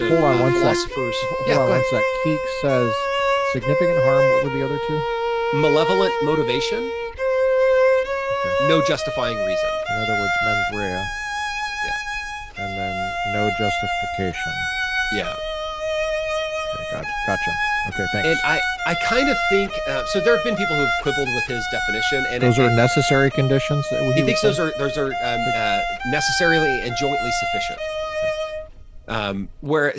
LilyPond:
\new Staff \with { instrumentName = "violin" } { \time 4/4 \tempo 4 = 67 f'4 c''2 cis''4 | c''4 ais'2. | c''4 cis''4 dis''4 f''4 | gis''2 f''2 |
fis''4 dis''2 gis''4 | fis''4 f''4 dis''4 f''8 fis''16 gis''16 | fis''4 f''4 dis''2 | f''4 g''4 f''4 dis''4 | }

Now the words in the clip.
of hold on uh, one philosophers. Sec. Hold on one sec. Kekes says significant harm. What were the other two? Malevolent motivation. Okay. No justifying reason. In other words, mens rea and then no justification. Yeah. Okay, got gotcha. Okay, thanks. And I I kind of think uh, so. There have been people who've quibbled with his definition, and those it, are necessary conditions. That he, he thinks those are those are um, uh, necessarily and jointly sufficient. Okay. Um, where